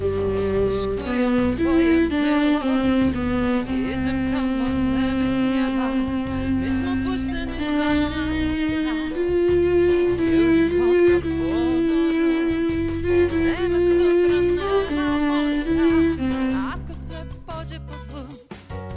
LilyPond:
\new Staff \with { instrumentName = "viola" } { \time 4/4 \tempo 4 = 115 g2 b4 e'4 | d'4 c'4 b4 c'4~ | c'1~ | c'2~ c'8 d'4 dis'8~ |
dis'4. f'2 e'8~ | e'8 f'4 e'2~ e'8~ | e'4 f'8 e'8 f'2 | g'8 d'4. e'4 c'4 | }